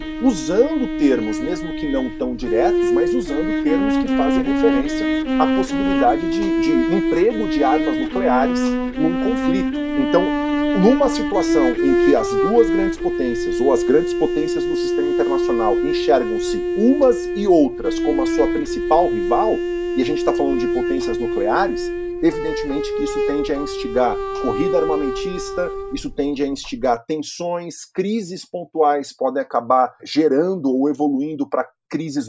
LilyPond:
\new Staff \with { instrumentName = "viola" } { \time 4/4 \tempo 4 = 74 dis'2. f'4 | dis'8 cis'8 c'8 cis'8 dis'8 c'8 cis'8 e'8~ | e'4 dis'4 b4 c'4 | d'2 e'8 f'8 g'8 e'8 |
f'1~ | f'2 e'4 f'4~ | f'2.~ f'8 a'8 | gis'4 g'2. | }